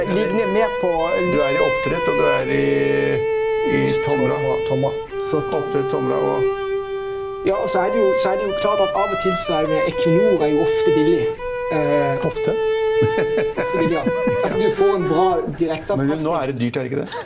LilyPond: \new Staff \with { instrumentName = "violin" } { \time 4/4 \tempo 4 = 124 b'2 c''2 | b'4 a'2.~ | a'2~ a'8 g'4.~ | g'2.~ g'8 c''8~ |
c''4. d''4 e''4 d''8 | c''8 b'4 a'2 b'8~ | b'4. a'2~ a'8 | b'8. cis''16 b'4 a'8 g'8 fis'4 | }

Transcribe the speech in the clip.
er ligner mer på Du er i oppdrett, og du er i, i Tomra. Tomra. Tomra. Så Tom- Oppdrett, Tomra og Ja, og så er, det jo, så er det jo klart at av og til så er det Equinor er jo ofte billig. Eh, Ofte. ofte billig, ja. Altså, du får en bra Men nå er det dyrt, er det ikke det?